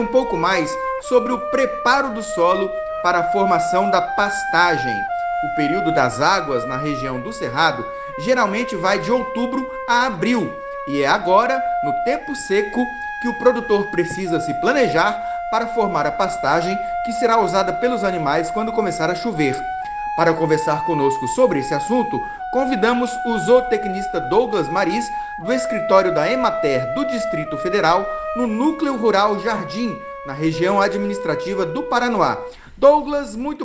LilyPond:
\new Staff \with { instrumentName = "flute" } { \time 4/4 \tempo 4 = 59 ais'8 c''8 d''4 dis''4 f''4 | g''4 f''4 dis''4 cis''4 | c''2 cis''4 f''4 | gis''2 f''2~ |
f''2. fis''8 gis''8 | a''4 gis''4 fis''2 | gis''4 e''2 dis''4 | cis''2 b'2 | }